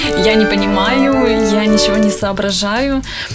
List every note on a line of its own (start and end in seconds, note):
0.00 0.54 D4
0.00 0.84 D4
0.00 0.57 A4
0.00 0.28 F#5
0.30 0.55 G5
0.55 1.10 G3
0.55 1.11 B4
0.55 1.64 E5
0.84 0.97 C#4
0.97 1.08 B3
1.08 1.65 A3
1.08 1.62 C#4
1.08 2.19 A4
1.64 2.19 D3
1.64 2.18 F#4
1.64 2.18 D5